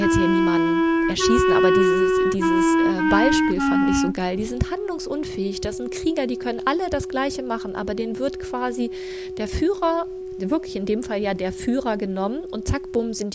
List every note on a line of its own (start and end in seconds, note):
0.00 1.14 E4
1.18 2.35 F#4
2.39 2.94 E4
2.94 3.53 D#4
3.55 4.11 C#4
4.11 13.22 F#4